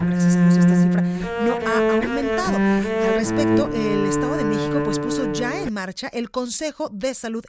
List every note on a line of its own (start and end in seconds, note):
0.00 1.21 F3
1.22 1.61 A#3
1.61 2.01 A3
2.05 2.22 A#3
2.22 2.43 A3
2.46 2.83 G3
2.83 3.23 A3
3.23 3.63 A2
3.63 5.66 D3